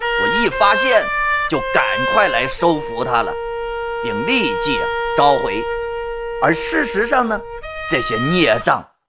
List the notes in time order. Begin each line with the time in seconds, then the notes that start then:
0.00 A#4
0.50 C5
1.00 D5
1.52 C5
2.58 A#4
7.62 D#5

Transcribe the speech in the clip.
我一发现，就赶快来收服他了，并立即召回。而事实上呢，这些孽障